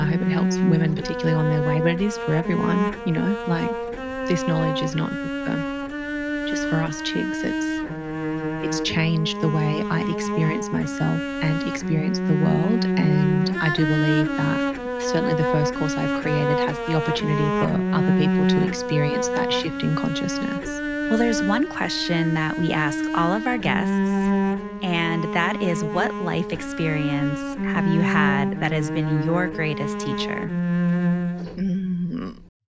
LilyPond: \new Staff \with { instrumentName = "cello" } { \time 4/4 \tempo 4 = 61 fis4 b4 ais8 gis8 ais4 | c'4 cis'4 d'4 dis'4 | dis4 gis2 cis'4 | fis4.~ fis16 f'16 dis'8 cis'8 b4 |
cis'8 b8 ais8 gis8 fis4 b4 | cis'4 d'4 dis'2 | g4 gis2 cis'4 | g4 dis4 gis4 f4 | }